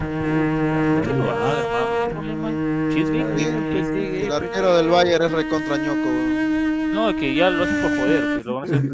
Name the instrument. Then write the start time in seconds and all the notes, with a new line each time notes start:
cello
0.00 D#3
1.05 A#3
2.11 D#3
4.23 A#3
5.27 D#4
7.35 D4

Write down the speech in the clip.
Puta Que madre. lo Ah, haga, hermano. ¿Qué problema hay? Si es gay, Está pues, bien, gay, pues, El pues, arquero que- del Bayern es recontra ñoco, weón. No, es que ya lo hacen por joder, pero lo van a hacer.